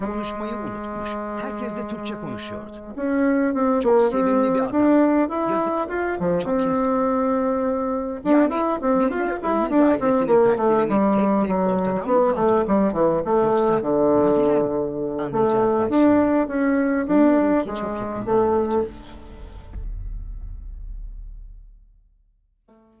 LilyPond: \new Staff \with { instrumentName = "bassoon" } { \time 4/4 \tempo 4 = 102 gis1~ | gis4 cis'4 c'8 ais8 c'4 | d'4 e'4 f'8 f8 c'4~ | c'2 d'8 e'8 c'8 f'8 |
e'8 d'8 c'8 ais8 a8 g4 fis8~ | fis8 b8 a8 g8 e8 a4 d8~ | d2 a4 d'4 | cis'4 d'4 gis4 a4 | }